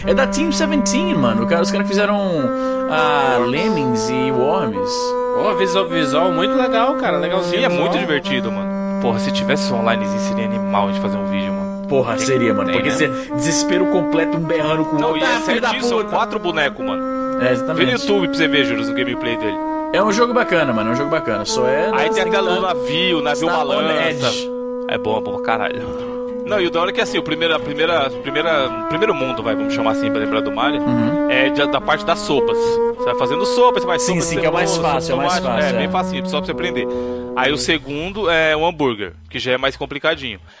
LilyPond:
\new Staff \with { instrumentName = "bassoon" } { \time 4/4 \tempo 4 = 51 g2 c'8 b8 a4 | b4 c'4 f4 g4~ | g2~ g16 c'4 d'8.~ | d'16 dis'4 gis4 c'4 cis'8.~ |
cis'16 dis'4 e'4 a4 b8.~ | b1 | e'4 cis'4 d'4 gis8 ais8 | b4 e4 fis4 b,4 | }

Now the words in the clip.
É da Team 17, mano. O cara, os caras que fizeram ah, Worms. Lemmings e Worms. Pô, visual, visual muito legal, cara. Legalzinho. Sim, é visual. muito divertido, mano. Porra, se tivesse onlinezinho, seria animal de fazer um vídeo, mano. Porra, seria, mano. tem, Porque né? você desespero completo, um berrando com o outro. é Ah, filho da certinho, são puta. quatro bonecos, mano. É, Vê no exatamente. YouTube pra você ver, Juros, no gameplay dele. É um jogo bacana, mano. É um jogo bacana. Só é. né, Aí tem até que tá- navio, o navio está on balança. É bom, é bom pra caralho. Não, e o da hora é que assim, o primeiro, a primeira, primeira, primeiro mundo, vai, vamos chamar assim pra lembrar do Mario, é de- da parte das sopas. Você vai fazendo sopa, você vai Uhum. Sim, sopa sim, que é o mais fácil, é o mais fácil, É, é. bem facinho, só pra você aprender. Aí o segundo é o hambúrguer, que já é mais complicadinho.